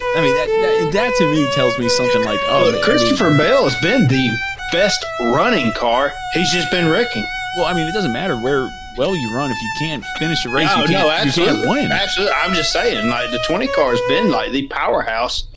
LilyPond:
\new Staff \with { instrumentName = "violin" } { \time 4/4 \tempo 4 = 132 b'4 a'4 b'4 cis''4 | b'4 cis''4 d''4 e''4 | fis''4 g''4 fis''4 e''4~ | e''4 fis''2.~ |
fis''1 | a''2 fis''4 gis''4~ | gis''4 fis''2 e''4 | fis''8 e''8 dis''4 cis''8 b'4. | }